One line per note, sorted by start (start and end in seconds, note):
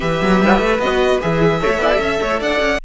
0.00 0.21 E3
0.00 0.80 G4
0.00 1.60 B4
0.00 0.80 E5
0.21 0.41 F#3
0.41 0.58 G3
0.58 0.79 A3
0.79 1.19 B3
0.79 1.21 F#4
0.79 1.20 D#5
1.21 1.62 E3
1.21 1.60 G#4
1.21 2.42 E5
1.60 1.77 A3
1.60 2.79 A4
1.60 1.80 C#5
1.77 1.97 B3
1.77 2.00 D5
1.99 2.19 C#4
1.99 2.21 E5
2.21 2.40 A3
2.21 2.39 C#5
2.39 2.59 D4
2.39 2.79 D5
2.39 2.79 F#5
2.59 2.79 C#4